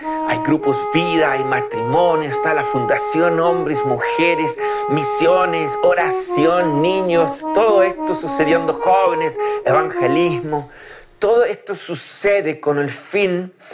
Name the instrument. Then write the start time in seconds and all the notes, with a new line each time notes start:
saxophone
0.00 D#4
0.58 G#4
1.68 A#4
2.26 G#4
3.40 F#4
3.69 G#4
3.98 A#4
4.55 G#4
5.95 F#4
6.24 F4
6.54 D#4
7.07 C#4
7.39 D#4
7.65 F4
7.93 D#4
8.20 C#4
8.76 A#4
9.32 G#4
9.63 F#4
9.90 F4